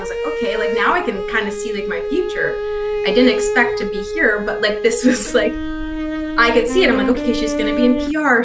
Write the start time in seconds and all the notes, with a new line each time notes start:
0.00 A#4
0.95 G#4
5.26 D#4
6.67 C4
7.15 D4